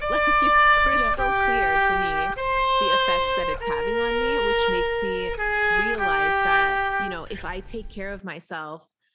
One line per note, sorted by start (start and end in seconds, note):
0.00 1.17 D5
1.17 2.36 G4
2.36 3.56 C5
3.60 5.37 A#4
5.37 5.97 G#4
5.97 7.17 G4